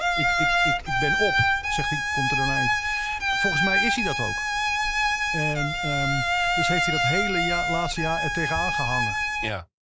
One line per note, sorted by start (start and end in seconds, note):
0.00 0.79 F5
0.85 1.63 G5
1.63 3.20 G#5
3.20 3.97 G5
3.97 5.55 G#5
5.55 7.92 F5
7.96 9.50 G#5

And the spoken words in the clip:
Ik, ik, ik, ik ben op, zegt hij, komt er daarna even. Volgens mij is hij dat ook. En ehm, dus heeft hij dat hele jaar, laatste jaar er tegenaan gehangen. Ja.